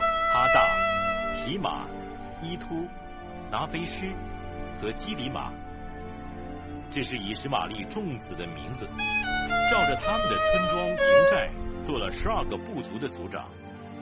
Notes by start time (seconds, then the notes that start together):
0.00 E5
1.50 F#5
8.98 G#5
9.23 F#5
9.49 F5
10.02 D#5
10.97 C#5